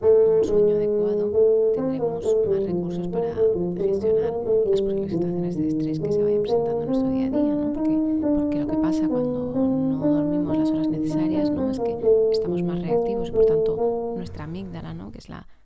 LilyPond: \new Staff \with { instrumentName = "tuba" } { \time 4/4 \tempo 4 = 135 a4 gis2 a4 | c'8 ais8 a8 g8 f4 ais8 a8 | f8 g8 a8 ais8 a8 g4 f8~ | f8 dis4 gis4 ais4 c'8~ |
c'8 d'4 dis'4 d'4 dis'8~ | dis'8 b4 c'4 d'4 dis'8~ | dis'8 dis8 dis'8 d'8 c'8 ais8 a4 | f4 ais4 a4 ais4 | }